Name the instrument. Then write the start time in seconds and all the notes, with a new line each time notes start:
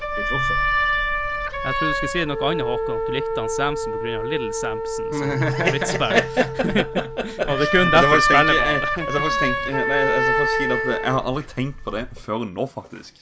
oboe
0.00 D5
1.52 C#5
2.25 A4
7.48 D5
9.00 C#5
9.71 A4